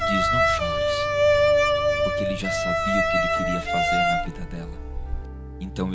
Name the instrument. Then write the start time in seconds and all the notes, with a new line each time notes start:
violin
0.00 E5
0.58 D5
2.44 E5
3.65 F5